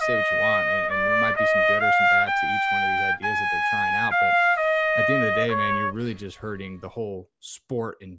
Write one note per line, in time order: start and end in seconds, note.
0.00 0.89 D#5
0.89 1.35 D5
1.36 1.80 D#5
1.80 2.26 F5
2.26 3.18 G5
3.21 4.11 G#5
4.11 4.56 F5
4.56 5.48 D#5
5.49 5.95 C#5